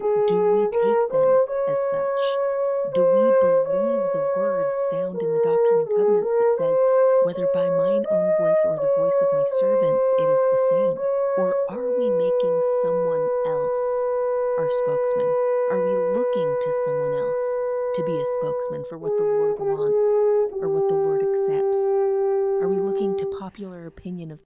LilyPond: \new Staff \with { instrumentName = "horn" } { \time 4/4 \tempo 4 = 82 gis'4 ais'8 c''8 cis''2 | c''4 cis''2 ais'4 | gis'8 ais'8 c''4 cis''4 dis''4 | cis''4 c''2 cis''4 |
b'1~ | b'1~ | b'2 gis'8. g'16 gis'4 | g'1 | }